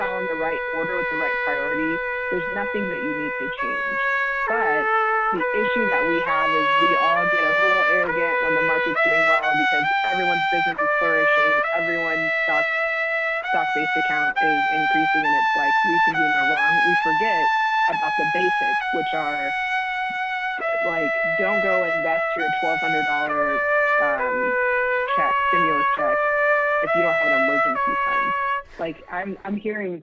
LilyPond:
\new Staff \with { instrumentName = "trumpet" } { \time 4/4 \tempo 4 = 67 b'1 | cis''4 a'4 b'4 cis''4 | d''4 b'4 e''8 fis''8 g''4 | d''4 e''2 fis''4 |
g''4 a''4 fis''8 gis''8 a''4 | gis''4 fis''2 e''4~ | e''4 fis''4 d''4 b'4 | cis''4 d''4 e''4 cis''4 | }